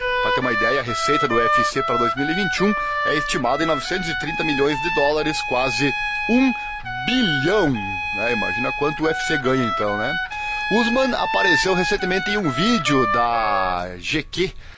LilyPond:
\new Staff \with { instrumentName = "oboe" } { \time 4/4 \tempo 4 = 140 b'4 d''4 e''4 d''4 | e''4 fis''4 d''2 | e''4 fis''4 gis''4 a''4 | gis''1 |
fis''2 gis''2~ | gis''4 fis''4 e''4 fis''4 | gis''2 a''4~ a''16 gis''8. | fis''4 e''4 d''4 cis''4 | }